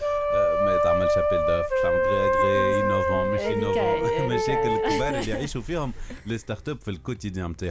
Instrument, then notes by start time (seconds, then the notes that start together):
flute
0.00 D5
1.69 C5
3.43 A#4
4.29 A4